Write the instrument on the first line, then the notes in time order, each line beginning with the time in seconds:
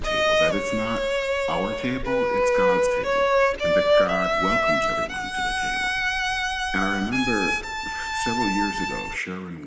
violin
0.04 D#5
0.50 C#5
2.04 B4
3.03 C#5
3.59 D5
4.08 E5
5.08 F#5
7.11 G#5
7.62 A5